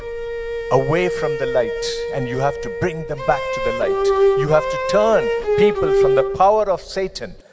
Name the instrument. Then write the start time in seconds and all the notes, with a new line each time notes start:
viola
0.00 A#4
3.18 C5
3.83 G4
4.47 C5
5.12 A#4
5.43 G#4
5.74 G4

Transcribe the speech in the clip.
away from the light, and you have to bring them back to the light. You have to turn people from the power of Satan